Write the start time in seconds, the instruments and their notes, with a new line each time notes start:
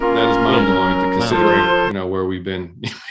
0.00 bassoon A#3, clarinet C#4, saxophone F4, oboe A#4
0.65 bassoon F#3, saxophone A#4
1.29 bassoon F3, clarinet F4, saxophone A4, oboe C5